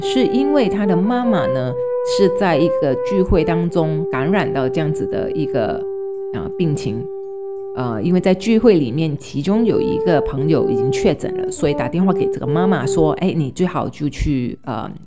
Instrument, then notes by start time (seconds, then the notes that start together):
horn
0.00 G4
0.82 A4
1.03 B4
1.23 C5
1.65 B4
2.49 C5
2.88 B4
3.32 A4
3.68 G4
9.51 A4
10.34 G4
11.18 F#4
11.56 D4
11.98 G4
12.43 A4
12.81 G4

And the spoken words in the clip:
是因为他的妈妈呢是在一个聚会当中感染到这样子的一个啊病情，呃，因为在聚会里面，其中有一个朋友已经确诊了，所以打电话给这个妈妈说：“哎，你最好就去呃